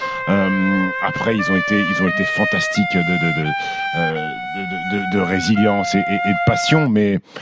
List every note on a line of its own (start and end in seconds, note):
0.00 1.38 C5
1.38 2.06 D5
2.06 2.74 D#5
2.74 3.43 F5
3.44 4.13 G5
4.14 5.52 F#5
5.55 6.86 F5